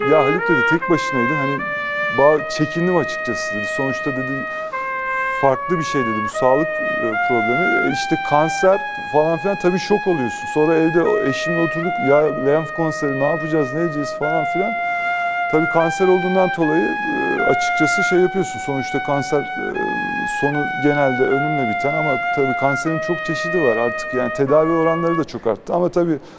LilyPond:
\new Staff \with { instrumentName = "trumpet" } { \time 4/4 \tempo 4 = 76 gis'8 ais'8 c''4 d''4 dis''4~ | dis''2 c''4 cis''4 | dis''4 f''4 g''4 gis''4~ | gis''2 dis''4 f''8 dis''8~ |
dis''2 f''2 | g''4 gis''4 f''4 fis''4~ | fis''4 gis''4 fis''4 f''4~ | f''4 dis''2 cis''4 | }